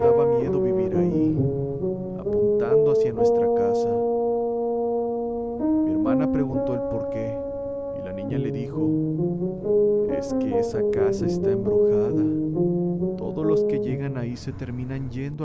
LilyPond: \new Staff \with { instrumentName = "tuba" } { \time 4/4 \tempo 4 = 134 ais4 fis4 f8 dis8 cis4 | fis4 gis4 a4 ais4~ | ais1~ | ais8 dis'4 c'4 cis'4.~ |
cis'2~ cis'8 cis4 dis8~ | dis8 f8 fis8 gis4 cis'8 c'8 ais8 | gis8 g8 f8 g8 gis4 dis4 | f4 fis4 gis4 cis4 | }